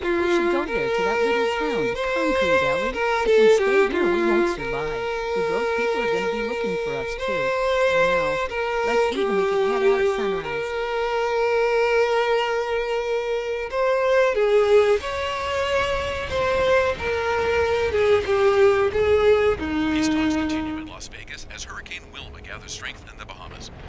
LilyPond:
\new Staff \with { instrumentName = "violin" } { \time 4/4 \tempo 4 = 92 f'4 ais'2 c''4~ | c''8 ais'8 a'8 g'8 f'4 ais'4~ | ais'2. c''4~ | c''4 ais'4 g'2 |
ais'1~ | ais'4 c''4 gis'4 cis''4~ | cis''4 c''4 ais'4. gis'8 | g'4 gis'4 dis'2 | }